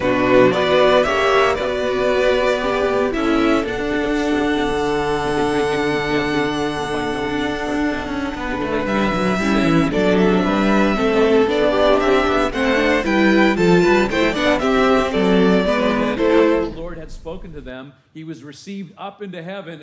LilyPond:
<<
  \new Staff \with { instrumentName = "violin" } { \time 4/4 \tempo 4 = 115 b'4 d''4 e''4 d''4~ | d''2 e''4 fis''4~ | fis''1~ | fis''1~ |
fis''4 e''2 d''8 e''8~ | e''2 d''4 e''4 | fis''4 g''4 a''4 g''8 fis''8 | e''4 d''2 c''4 | }
  \new Staff \with { instrumentName = "violin" } { \time 4/4 fis'4 b'4 cis''4 b'4~ | b'2 a'2~ | a'1~ | a'1 |
b'2 e'4 a'4 | b'4 a'4. g'4. | c''4 b'4 a'8 b'8 c''8 d''8 | g'4 a'4 b'4 a'4 | }
  \new Staff \with { instrumentName = "viola" } { \time 4/4 d'4 fis'4 g'4 fis'4~ | fis'4 g'4 e'4 d'4~ | d'1~ | d'1~ |
d'2 cis'4 d'4~ | d'4 c'4 d'2 | c'8 d'8 e'4 f'4 e'8 d'8 | c'2 b4 e'4 | }
  \new Staff \with { instrumentName = "cello" } { \time 4/4 b,4 b4 ais4 b4~ | b2 cis'4 d'4~ | d'4 d2.~ | d2 d'4. cis'8 |
b8 a8 g8 fis8 g8 e8 fis4 | g4 a4 b4 c'8 b8 | a4 g4 f8 g8 a8 b8 | c'4 fis4 gis4 a4 | }
>>